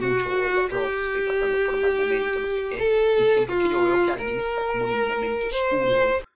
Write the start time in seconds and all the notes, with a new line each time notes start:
0.00 F#4
0.70 G4
2.78 A4
3.48 F4
4.18 A#4
5.51 C5